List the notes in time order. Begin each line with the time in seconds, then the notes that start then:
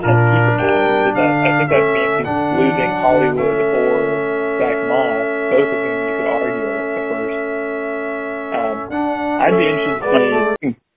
0.00 A#2 D4 F4 A#4
0.58 G3 A#4 G5
1.14 D3 A4 F5
1.67 A3 C#4 E5
2.24 D3 D4 F#5
2.51 E3
2.80 F#3
3.08 D3
3.36 A3 C#4 E5
8.89 D4 F#5
9.43 A3 C#4
9.50 E5
10.01 G#3 B3 D5
10.29 A3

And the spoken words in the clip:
tenth keeper now? And because that I think that means he's losing Hollywood or Zach Moss, both of whom you could argue are a first. Um, I'd be interested to see.